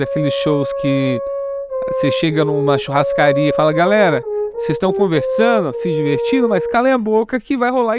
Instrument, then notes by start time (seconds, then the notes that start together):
horn
0.00 C#5
1.69 C5
2.27 G#4
2.84 C#5
3.70 C5
3.95 A#4
4.22 G#4
4.53 A#4
4.83 G4
5.11 C5
5.70 A#4